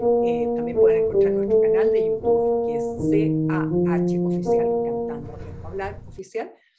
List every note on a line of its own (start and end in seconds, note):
0.00 0.74 A#3
0.74 1.11 A3
1.12 1.47 G3
1.47 2.22 A3
2.23 2.97 A#3
2.99 3.70 D#3
3.70 4.44 F3
4.45 5.19 A#3